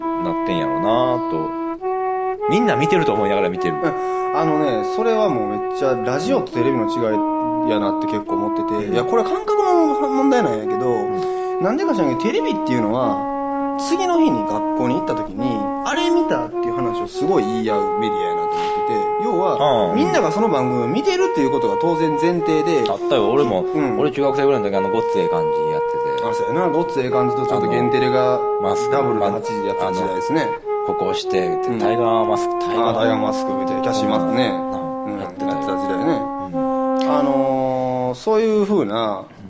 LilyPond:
\new Staff \with { instrumentName = "saxophone" } { \time 4/4 \tempo 4 = 51 e'4. fis'8 gis'4 fis'4~ | fis'4. e'8 dis'4 e'8 fis'8 | gis'4 fis'4 e'8 dis'8 cis'4 | dis'4 cis'8 dis'8 f'8 fis'8 gis'4~ |
gis'2 ais'4 gis'8 f'8 | fis'8 gis'8 ais'2 gis'4~ | gis'4 ais'4 gis'8 fis'8 f'4 | c'2 cis'4 c'4 | }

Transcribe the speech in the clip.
なってんやろうなと。みんな見てると思いながら見てる、うん。あのね、それはもうめっちゃラジオとテレビの違いやなって結構思ってて、いや、これは感覚の問題なんやけど、なんでか知らんけど、テレビっていうのは、次の日に学校に行った時に、あれ見たっていう話をすごい言い合うメディアやなと思ってて、要あは、あみんながその番組を見てるっていうことが当然前提で、あったよ。俺も、うん。俺中学生ぐらいの時あのごっつええ感じやってて。あ、そうやな、ごっつええ感じとちょっと限テレがマスクダブルでま8時やった時代ですね。ここ押してタイガーマスク、タイああ、タイガーママスクでキャッシーマスクね。な、うん。やってた時代ね。あのーそういうふうな、